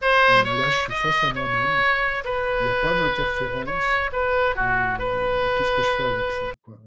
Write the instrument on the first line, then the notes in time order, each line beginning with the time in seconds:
oboe
0.01 C5
0.44 C#5
0.89 D#5
1.35 C#5
2.24 B4
3.65 C#5
4.12 B4
4.55 F#4
4.99 B4